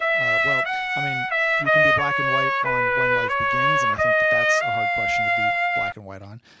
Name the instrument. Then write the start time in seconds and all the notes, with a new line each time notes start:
trumpet
0.00 E5
0.65 F#5
1.30 E5
1.65 D#5
1.98 C#5
2.64 B4
3.28 C#5
3.97 D#5
4.60 F5